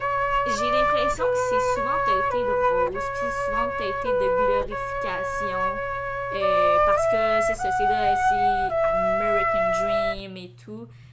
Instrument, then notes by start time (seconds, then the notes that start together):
flute
0.00 C#5
0.56 D5
1.18 B4
1.75 C#5
2.30 B4
2.94 C#5
4.05 B4
4.70 C#5
6.40 D5
6.96 E5
7.58 F#5
8.69 E5